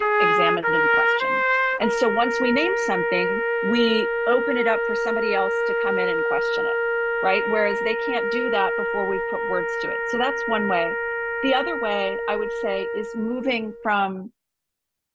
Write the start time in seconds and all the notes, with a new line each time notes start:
0.00 G#4
0.63 A#4
1.19 C5
1.81 A#4